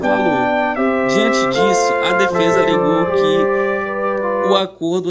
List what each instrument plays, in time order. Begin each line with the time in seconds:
0.00 tuba B3, trombone D4, horn D5, trumpet G5
0.75 tuba C4, trombone G4, horn C5, trumpet E5
1.53 tuba A3, trombone F4, trumpet F5
2.29 tuba F3, trombone A4, trumpet E5
2.50 tuba G3
2.70 tuba F3, trumpet D5
3.07 tuba G3, trombone G4
3.85 horn B4
4.22 trombone F4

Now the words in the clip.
valor. Diante disso, a defesa alegou que o acordo